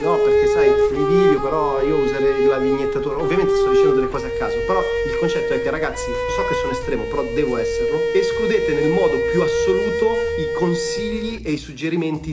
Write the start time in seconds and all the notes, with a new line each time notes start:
0.00 G#4
0.95 G4
1.36 G#4
3.19 G4
4.12 A#4
5.93 B4
6.82 A#4